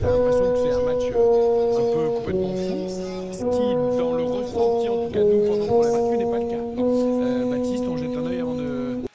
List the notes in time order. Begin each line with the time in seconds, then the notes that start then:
0.03 B3
1.13 A#3
2.27 F#3
3.39 B3
4.54 A#3
5.13 G#3
5.67 A#3
6.76 B3